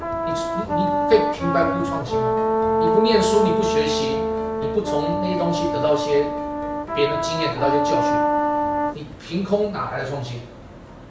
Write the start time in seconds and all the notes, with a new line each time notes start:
0.00 E4
0.68 D4
1.37 C#4
2.07 A3
4.82 D4
6.87 E4
7.59 D4